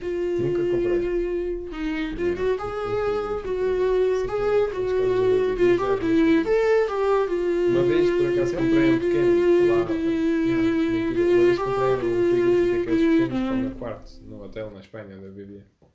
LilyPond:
\new Staff \with { instrumentName = "viola" } { \time 4/4 \tempo 4 = 140 f'1 | dis'4 f'8 fis'8 gis'2 | fis'2 gis'4 fis'4~ | fis'4 f'8 g'8 e'4 a'4 |
g'4 f'2. | e'4 f'2 e'4~ | e'2 f'4 g'4 | f'2 e'4 c'4 | }